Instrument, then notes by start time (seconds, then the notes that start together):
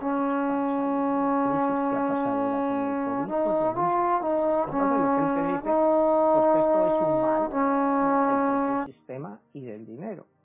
trombone
0.00 C#4
3.28 D#4
3.75 F4
4.21 D#4
4.71 C#4
5.63 D#4
7.50 C#4